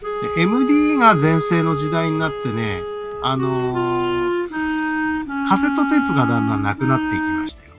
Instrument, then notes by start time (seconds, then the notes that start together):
clarinet
0.01 G#4
3.36 F#4
3.73 F4
4.49 D#4
5.25 C#4
6.76 D#4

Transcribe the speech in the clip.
MD が全盛の時代になってね、あのーカセットテープがだんだんなくなっていきましたよ。